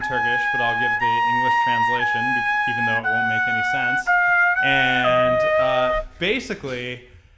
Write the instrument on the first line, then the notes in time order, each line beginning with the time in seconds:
trumpet
0.00 G#5
1.00 A#5
1.99 G#5
3.03 F#5
4.06 F5
4.55 F#5
5.03 D#5